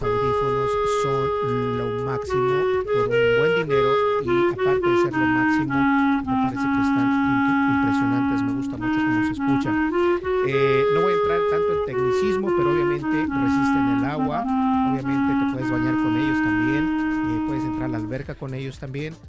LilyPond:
\new Staff \with { instrumentName = "clarinet" } { \time 4/4 \tempo 4 = 106 gis'1 | fis'4 gis'8 ais'4 gis'4 f'8 | fis'8 f'8 dis'4 cis'4 c'8 cis'8~ | cis'2.~ cis'8 dis'8~ |
dis'8 cis'8 dis'8 f'8 fis'8 gis'4.~ | gis'4 fis'4 f'4 dis'8 cis'8~ | cis'4 c'16 ais16 c'4 cis'4 dis'8~ | dis'1 | }